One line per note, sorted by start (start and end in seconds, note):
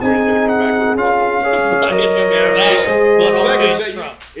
0.00 0.95 C4
0.00 0.97 D#4
0.00 1.43 G#4
0.00 0.48 G#5
0.48 0.96 F#5
0.95 1.88 C#4
0.95 1.43 F4
0.95 1.91 F5
1.43 1.91 G#4
1.43 2.84 C#5
1.88 2.84 F#3
1.88 2.86 A#4
1.88 3.80 D#5
2.84 3.80 G#3
2.84 3.32 G#4
2.84 3.79 C5
3.32 3.79 F#4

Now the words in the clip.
or he's gonna come back with a butthole face. But it's gonna be And I'm Zach, like, butthole Zach, is face that you?